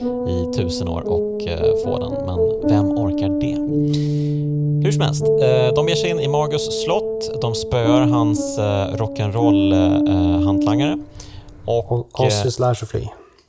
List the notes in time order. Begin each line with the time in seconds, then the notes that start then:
0.00 B3
1.03 G#3
1.59 A3
1.83 B3
2.08 C#4
2.34 A3
2.62 D4
3.67 D3
5.20 A3
7.84 D4
8.34 C#4
9.39 D4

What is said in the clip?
i tusen år och eh, få den. Men vem orkar det? Hur som helst, de ger sig in i Magus slott, de spöar hans rock'n'roll-hantlangare. Och, Ossis lär sig fly.